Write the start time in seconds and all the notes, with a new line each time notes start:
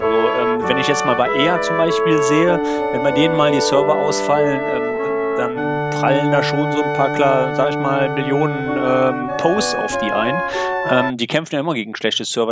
0.00 A3 E4 A4 C#5
0.60 F#3 F#4 D5
1.22 G#3 E4 B4 E5
1.54 D5
1.85 A3 A4 C#5
2.45 D4 F#5
2.77 C#4
3.08 B3 B4
3.41 A3
3.71 G3 E5
4.32 A3 A4
4.96 C#4
5.53 D3 D4 F#5
8.66 D4 F#4
9.24 C#4 D5 G#5
9.56 B3
9.89 C#4 F4 C#5
10.51 F#4 A5
10.83 E4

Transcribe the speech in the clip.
Also ähm, wenn ich jetzt mal bei EA zum Beispiel sehe, wenn bei denen mal die Server ausfallen, ähm, dann prallen da schon so ein paar, klar, sag ich mal, Millionen ähm, Posts auf die ein. Ähm, die kämpfen ja immer gegen schlechte Server.